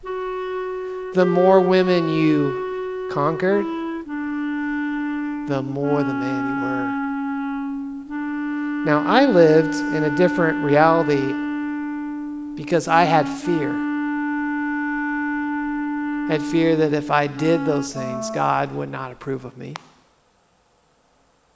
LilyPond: \new Staff \with { instrumentName = "clarinet" } { \time 4/4 \tempo 4 = 104 fis'2 g'4 fis'4~ | fis'2 e'4 d'4~ | d'2 cis'2~ | cis'2 d'2~ |
d'1~ | d'2~ d'16 cis'4 d'8.~ | d'1~ | d'2 cis'4 a4 | }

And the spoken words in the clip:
The more women you conquered, the more the man you were. Now, I lived in a different reality because I had fear. I had fear that if I did those things, God would not approve of me.